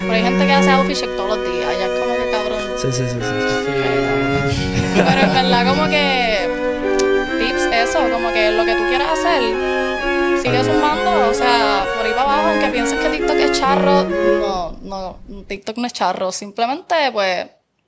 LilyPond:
<<
  \new Staff \with { instrumentName = "violin" } { \time 4/4 \tempo 4 = 132 cis''2 dis''2~ | dis''2. fis''4 | f''2 fis''2~ | fis''2. g''4~ |
g''2 gis''2 | ais''4 gis''2 fis''4~ | fis''4 f''4 fis''4 gis''4 | fis''4 f''4 dis''4 cis''4 | }
  \new Staff \with { instrumentName = "violin" } { \time 4/4 ais'2 b'2~ | b'2. gis'4~ | gis'2 ais'2~ | ais'2 b'4 g'4 |
c''2. cis''4~ | cis''4 dis''4 cis''4 gis'4 | c''4 cis''2 c''4 | ais'4 gis'4 ais'4 gis'4 | }
  \new Staff \with { instrumentName = "viola" } { \time 4/4 fis'1~ | fis'2. dis'4 | cis'1~ | cis'2 d'2 |
e'8 f'8 g'8 e'8 f'2 | fis'2 f'4 dis'4 | gis'2 ais'4 dis'4 | cis'8 dis'8 f'4 fis'4 f'4 | }
  \new Staff \with { instrumentName = "cello" } { \time 4/4 fis2 b2~ | b2. c'4 | cis'4 cis4 fis2~ | fis2 b2 |
c'8 d'8 e'8 c'8 f'2 | dis'8 cis'8 c'4 cis'4 c'4 | gis4 cis'4 ais4 gis4 | ais8 c'8 cis'4 fis4 gis4 | }
>>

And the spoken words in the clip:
Pero hay gente que hace outfit check todos los días. Ya es como que cabrón. Sí, sí, sí, sí. sí. Sí. Cállate la boca. Pero en verdad, como que tips, eso, como que lo que tú quieras hacer, sigue zumbando, o sea, por ahí para abajo, aunque pienses que TikTok es charro, no, no, TikTok no es charro, simplemente, pues,